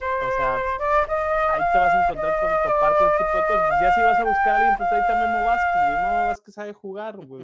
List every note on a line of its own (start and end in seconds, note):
0.00 0.79 C5
0.79 1.05 D5
1.07 1.58 D#5
1.58 2.11 F5
2.15 2.67 D#5
2.67 3.17 D5
3.17 3.70 D#5
3.70 4.23 F5
4.24 4.77 G5
4.78 6.35 F5